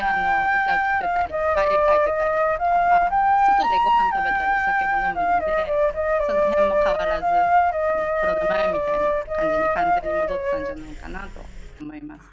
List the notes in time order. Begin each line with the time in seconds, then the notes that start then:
0.00 G5
1.02 F5
1.30 D#5
1.55 D5
2.06 D#5
2.58 F5
3.10 G5
3.61 A#5
4.11 G5
5.14 F5
5.40 D#5
5.66 D5
5.94 D#5
6.19 D5
6.93 D#5
7.20 F5
7.71 D#5
8.72 D5
9.27 D#5
9.75 F5
10.02 D#5
10.27 C#5